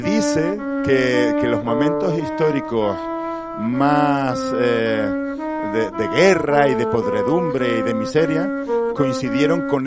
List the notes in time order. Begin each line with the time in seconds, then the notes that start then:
0.01 D4
0.56 C#4
1.11 D4
1.63 D3
2.19 D#4
2.79 E4
3.71 C#4
4.28 C4
4.82 C#4
5.37 D#4
5.91 E4
6.47 A3
6.99 B3
7.57 C4
8.15 C#4
8.66 A#3
8.95 C4
9.22 C#4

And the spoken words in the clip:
dice que, que los momentos históricos más eh, de, guerra y de podredumbre y de miseria coincidieron con